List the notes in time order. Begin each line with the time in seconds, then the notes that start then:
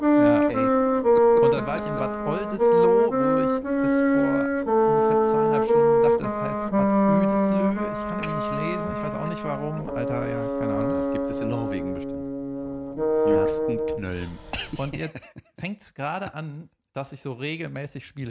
0.00 D4
0.52 C4
1.03 A#3
1.55 G#3
2.57 A#3
3.09 C4
3.63 C#4
4.65 A3
5.66 A#3
6.21 G#3
6.70 G3
7.74 G#3
9.85 C#3
12.95 D#3